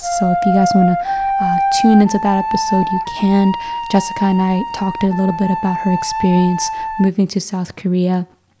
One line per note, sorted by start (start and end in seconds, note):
0.00 1.02 F5
1.02 2.03 G5
2.04 3.04 A5
3.04 5.08 A#5
5.09 7.09 A5